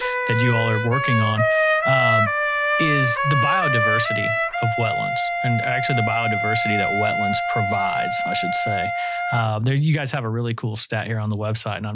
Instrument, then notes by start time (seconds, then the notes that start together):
trumpet
0.00 B4
0.90 C#5
1.36 D#5
1.81 E5
2.26 D5
3.16 C#5
3.61 D5
4.05 E5
4.52 F5